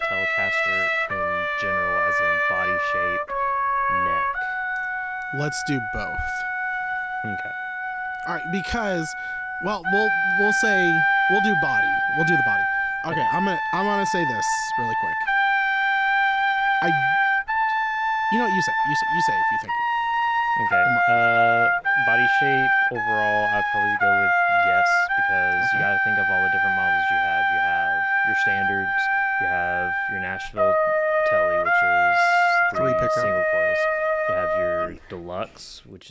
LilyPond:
\new Staff \with { instrumentName = "trumpet" } { \time 4/4 \tempo 4 = 55 e''4 d''2 cis''4 | fis''1~ | fis''4 g''2. | a''2 g''2 |
a''2 ais''4 f''4 | g''4 gis''4 f''4 g''4~ | g''1 | dis''4 f''4 dis''2 | }